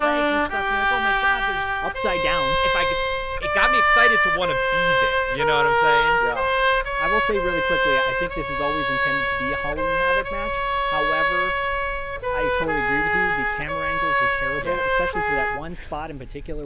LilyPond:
\new Staff \with { instrumentName = "oboe" } { \time 4/4 \tempo 4 = 123 d'4 g'2. | c''2. d''4~ | d''4 c''2 ais'4~ | ais'4 c''4 cis''4 c''4~ |
c''4 cis''2. | c''4 cis''2.~ | cis''4 b'4 gis'2 | cis''2 c''4 gis'4 | }